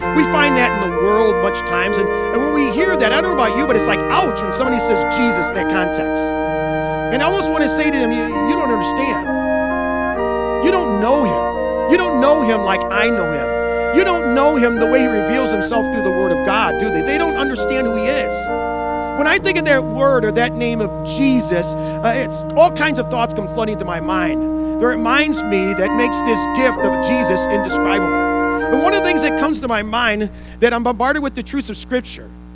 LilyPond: <<
  \new Staff \with { instrumentName = "trumpet" } { \time 4/4 \tempo 4 = 65 c''4 d''2 dis''4~ | dis''4 f''4 g''2~ | g''8 gis''8 ais''4 gis''4 ais''4~ | ais''2 f''2 |
g''4 gis''4 g''4 f''4~ | f''4 g''2.~ | g''2.~ g''8 f''8 | ais''4 a''4 f''4 g''4 | }
  \new Staff \with { instrumentName = "horn" } { \time 4/4 a'4 ais'2.~ | ais'1~ | ais'2 dis''2 | d''8 c''8 d''2. |
dis''4 c''4 g'4 c''4 | ais'1~ | ais'1~ | ais'4 c''4 ais'2 | }
  \new Staff \with { instrumentName = "trombone" } { \time 4/4 f'2. dis'8 f'8 | g'4 d'4 dis'2~ | dis'4 f'4 dis'8 f'8 g'4 | f'8 dis'8 f'4 ais'2~ |
ais'4 dis'2. | d'4 dis'2.~ | dis'1 | f'4 dis'4 f'4 dis'4 | }
  \new Staff \with { instrumentName = "tuba" } { \time 4/4 f4 ais4 gis4 g4 | dis8 g8 ais4 dis'4 dis4 | dis'4 d'4 c'4 ais4~ | ais1 |
dis'4 c'4 ais4 gis4 | ais4 dis2.~ | dis2 dis'2 | d'4 c'4 d'4 dis'4 | }
>>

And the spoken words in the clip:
We find that in the world much times, and, and when we hear that, I don't know about you, but it's like, ouch, when somebody says Jesus in that context. And I almost want to say to them, you, you don't understand. You don't know him. You don't know him like I know him. You don't know him the way he reveals himself through the word of God, do they? They don't understand who he is. When I think of that word or that name of Jesus, uh, it's all kinds of thoughts come flooding into my mind. That reminds me that makes this gift of Jesus indescribable. And one of the things that comes to my mind that I'm bombarded with the truths of Scripture.